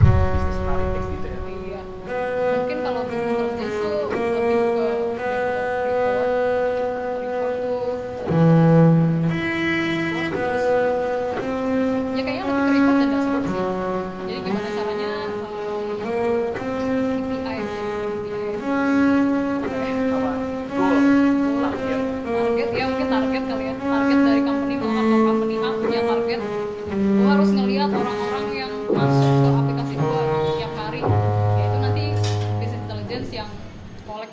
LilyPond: \new Staff \with { instrumentName = "double bass" } { \time 4/4 \tempo 4 = 58 fis2 b4 ais8 gis8 | ais4 b2. | e4 e'4 b4 c'4 | cis'4 fis4 gis4. ais8 |
c'4 gis4 cis'4 c'4 | cis'4 c'8 ais8 c'4 cis'4 | a4 ais8 gis8 g4 gis4 | cis4 dis4 gis,2 | }